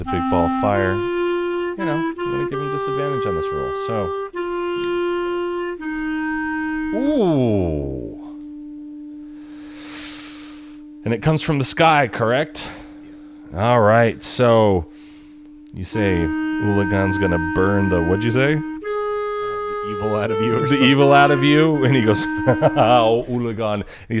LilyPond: \new Staff \with { instrumentName = "clarinet" } { \time 4/4 \tempo 4 = 83 c'4 f'4. e'8 f'8 g'8~ | g'2 f'2 | dis'2 d'2~ | d'1~ |
d'1~ | d'2 dis'2~ | dis'2 gis'2 | a'4 f'4 dis'2 | }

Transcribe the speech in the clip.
a big ball of fire, you know, I'm going to give him disadvantage on this roll. So. Ooh. And it comes from the sky, correct? Yes. All right. So you say Ulagan's going to burn the, what'd you say? Uh, the evil out of you, or the something. evil out of you and he goes oh Ulagan and he